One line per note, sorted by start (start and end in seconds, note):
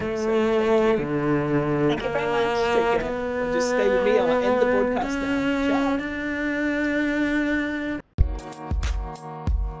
0.00 0.98 A3
0.98 1.98 D3
2.00 3.00 A#3
3.00 5.00 B3
5.02 5.99 C#4
5.99 7.99 D4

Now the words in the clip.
episode. Thank you. Thank you very much. Take care. Well, just stay with me. I'll end the broadcast now. Ciao.